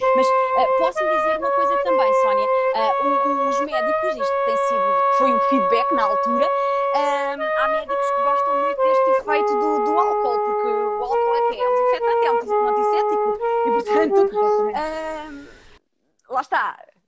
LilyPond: \new Staff \with { instrumentName = "saxophone" } { \time 4/4 \tempo 4 = 130 c''2 dis''4 cis''4 | c''2 cis''2 | dis''4 cis''2.~ | cis''1 |
dis''4 cis''2 c''4 | gis'1 | ais'4 b'4 ais'4 gis'4~ | gis'4 ais'4 gis'8 g'8 gis'4 | }